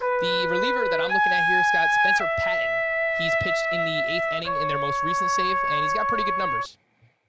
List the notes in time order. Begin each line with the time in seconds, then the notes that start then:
0.00 B4
1.09 G#5
2.19 E5
4.44 C#5